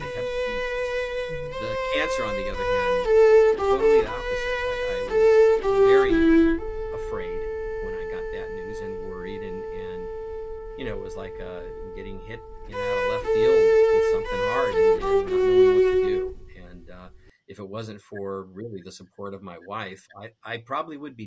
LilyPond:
\new Staff \with { instrumentName = "viola" } { \time 4/4 \tempo 4 = 118 b'2. c''4~ | c''4 b'4 a'4 g'8 a'8 | b'2 a'4 g'4 | e'4 a'2.~ |
a'1~ | a'1~ | a'4 b'4 a'2 | b'4 a'8 g'8 fis'2 | }